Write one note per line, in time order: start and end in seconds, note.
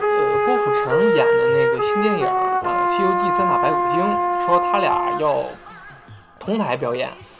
0.00 0.87 G#4
0.89 1.76 A#4
1.78 2.20 G#4
2.20 2.63 F#4
2.63 5.24 F4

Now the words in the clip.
呃，郭富城演的那个新电影，呃，《西游记》三打白骨精，说他俩要同台表演，